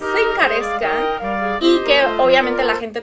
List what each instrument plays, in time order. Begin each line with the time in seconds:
0.00 bassoon D#4, clarinet G4, oboe A#4, flute D#5
0.40 bassoon G#3, clarinet G#4, oboe C5
0.60 oboe D5, flute F5
0.79 bassoon D#3, clarinet A#4, oboe D#5, flute G5
1.19 bassoon G3, oboe D5, flute F5
1.39 clarinet G#4
1.59 bassoon C4, clarinet G4, oboe C5, flute D#5
1.84 bassoon A#3
1.99 bassoon A3, clarinet F4
2.22 bassoon F3
2.40 bassoon A#3, oboe A#4, flute D5
2.60 oboe A4, flute C5